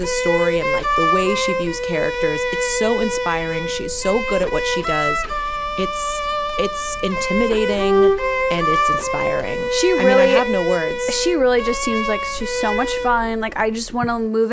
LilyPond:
\new Staff \with { instrumentName = "viola" } { \time 4/4 \tempo 4 = 145 b'4. c''8 d''4 c''4 | b'1~ | b'4.~ b'16 c''4 b'4 e''16~ | e''8. d''2.~ d''16~ |
d''4~ d''16 c''4 b'8 g'4 c''16~ | c''8. d''4 c''4 b'4~ b'16~ | b'1 | cis''2 b'2 | }